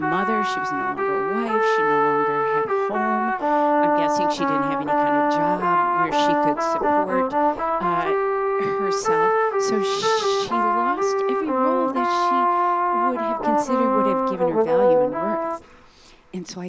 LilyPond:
\new Staff \with { instrumentName = "trombone" } { \time 4/4 \tempo 4 = 123 fis'2 g'4 a'4~ | a'4. g'8 fis'4 d'4~ | d'4 cis'4 d'4. f'8~ | f'8 d'4 e'8 d'8 c'8 d'8 e'8 |
f'8 g'2 a'4 g'8~ | g'8 a'8 g'8 f'4 g'4 c'8~ | c'8 f'2~ f'8 e'8 d'8 | c'4. b16 a16 b4 e'4 | }